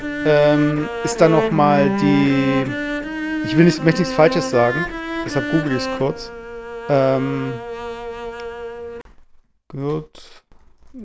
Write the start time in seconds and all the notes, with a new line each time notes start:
0.00 D4
0.79 A#3
1.16 A3
1.51 G3
2.28 C4
2.66 D4
3.03 D#4
3.77 C4
4.52 F4
4.90 E4
5.29 D4
5.67 C4
6.00 A#3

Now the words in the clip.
ähm, ist da noch mal die, ich will nicht, möchte nichts Falsches sagen, deshalb google ich es kurz. Ähm, gut.